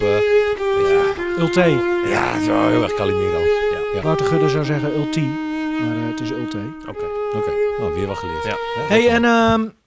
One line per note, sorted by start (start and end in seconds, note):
0.00 0.56 G#4
0.58 1.15 G4
1.17 2.32 F4
2.32 2.86 D#4
2.86 4.01 G#4
4.03 4.61 G4
4.63 6.93 D#4
6.93 8.08 G#4
8.08 9.23 A#4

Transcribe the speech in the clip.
Uh, Weet ja. je, Ulte. Ja, wel heel erg Calimero. Ja. ja. Wouter Gudde zou zeggen Ulti, maar uh, het is Ulte. Oké. Okay. Oké, okay. nou, weer wat geleerd. Ja. Hey, en uh,